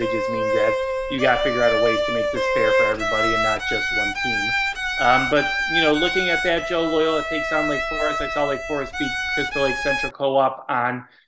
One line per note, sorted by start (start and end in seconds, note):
0.00 1.18 C5
1.18 2.35 D5
2.35 2.94 C5
2.99 3.59 E5
3.59 4.14 F#5
4.14 4.74 G5
4.75 5.34 F#5
5.35 5.93 G5
5.93 6.52 F#5
6.57 8.92 E5
8.92 9.51 F#5
9.51 10.10 G#5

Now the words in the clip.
It just means that you got to figure out a ways to make this fair for everybody and not just one team. Um, but you know, looking at that, Joe Loyola takes on Lake Forest. I saw Lake Forest beat Crystal Lake Central Co-op on